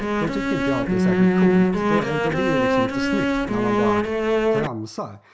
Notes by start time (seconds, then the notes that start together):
0.00 G#3
0.27 C#4
0.87 F#3
1.73 G#3
2.02 A#3
2.32 C4
2.89 C#4
3.48 G#3
4.04 A3